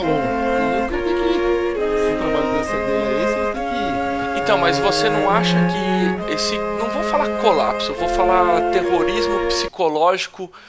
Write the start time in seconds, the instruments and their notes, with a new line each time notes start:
0.00 cello A3, viola C4, violin C5, flute F5
0.88 cello A#3, viola F4, violin A#4, flute C#5
1.74 cello C4, viola D#4, violin G#4, flute D#5
2.21 violin A#4
2.66 cello G#3, viola G#4, violin C5
3.53 cello C#4, violin C#5, flute F5
4.42 cello C#3
4.85 cello D#3
5.29 cello F3, flute G#5
5.74 cello F#3
6.16 cello G#3, violin C5, flute D#5
7.94 cello A3, viola F4, flute F5
8.83 cello A#3, violin A#4, flute C#5